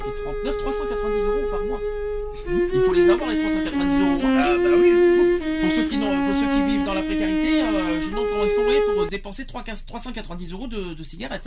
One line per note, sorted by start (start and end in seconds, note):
0.00 2.44 G#4
2.45 2.70 F4
2.70 2.94 F#4
2.94 3.19 F4
3.20 3.69 D#4
3.72 4.20 C#4
4.20 4.44 C4
4.44 5.40 F4
5.40 5.89 D#4
5.90 6.88 C#4
6.88 8.11 D#4
8.12 9.09 G#4